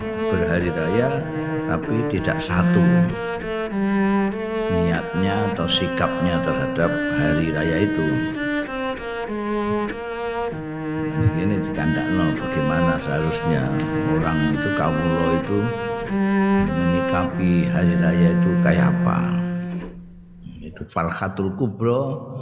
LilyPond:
\new Staff \with { instrumentName = "cello" } { \time 4/4 \tempo 4 = 97 a4 ais4 dis4 d8 dis8 | f4 ais8 a8 g4 a4 | ais4 c'2 d'4 | dis'4. d'8 c'8 ais8 gis4 |
ais4 dis2 dis'4 | c'4 ais4 dis4 dis'8 d'8 | c'4 ais4 g4 c'4 | f1 | }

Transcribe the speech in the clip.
berhari raya tapi tidak satu niatnya atau sikapnya terhadap hari raya itu. Dan ini dikandakno bagaimana seharusnya orang itu kawulo itu menyikapi hari raya itu kayak apa. Itu farhatul kubro